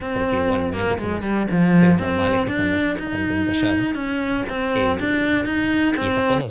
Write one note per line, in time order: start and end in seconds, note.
0.00 0.73 C4
0.73 0.98 A#3
0.98 1.22 G#3
1.22 1.47 G3
1.50 1.99 F3
1.99 2.47 C4
2.47 2.96 D4
2.99 3.94 D#4
3.94 4.44 C#4
4.49 4.98 C4
4.99 5.45 D4
5.45 5.94 D#4
5.96 6.41 C4